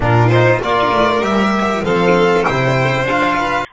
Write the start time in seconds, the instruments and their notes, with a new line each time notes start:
0.00 double bass A#2, trombone D4, violin F4 A#4
0.29 trombone D#4, violin C5
0.62 double bass A#3, trombone F4, violin A#4 D5
0.92 double bass A3
1.21 double bass G3, trombone G4, violin E5
1.83 double bass F3, trombone C4, violin A4 F5
2.43 double bass C3, trombone E4, violin C5 G5
3.03 double bass D4, trombone F4, violin F5
3.37 violin B4